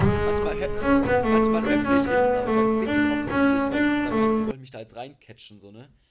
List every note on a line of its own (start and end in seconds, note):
0.00 0.82 G#3
0.82 1.02 C#4
1.06 1.23 B3
1.23 1.64 A3
1.66 1.84 D4
1.84 2.05 C#4
2.05 2.46 B3
2.47 2.86 A3
2.86 3.27 D4
3.30 3.71 C#4
3.72 4.11 D4
4.11 4.51 A3